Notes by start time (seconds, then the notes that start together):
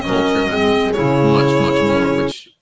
0.00 F#3 C#4 A#4 D#5
0.48 G#3 C4 G#4
0.92 C#3 E4 C#5
1.87 C#4